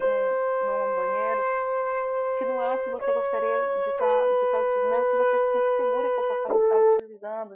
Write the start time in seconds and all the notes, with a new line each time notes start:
0.00 C5
3.00 C#5
3.99 B4
6.50 A4